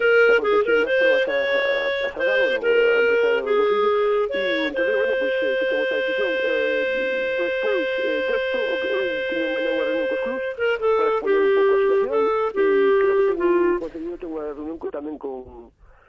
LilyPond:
\new Staff \with { instrumentName = "clarinet" } { \time 4/4 \tempo 4 = 139 ais'4 gis'8 ais'8 c''4 cis''4~ | cis''4 c''4 ais'2 | gis'2 cis''4 c''4~ | c''1~ |
c''1~ | c''1~ | c''8 ais'8 a'4 g'2 | a'4 g'2 f'4 | }